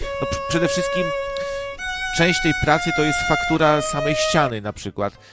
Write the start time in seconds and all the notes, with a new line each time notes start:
0.02 C#5
1.78 F#5
2.65 F5
3.59 D#5